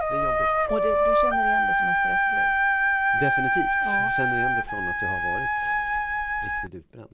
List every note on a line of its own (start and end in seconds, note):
0.00 0.67 D#5
0.68 1.31 D5
1.31 4.64 G5
4.67 6.67 G#5